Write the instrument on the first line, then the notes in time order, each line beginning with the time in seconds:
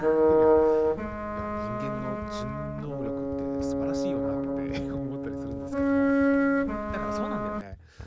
bassoon
0.00 D#3
0.96 G#3
2.86 C#3
5.71 C#4
6.67 G#3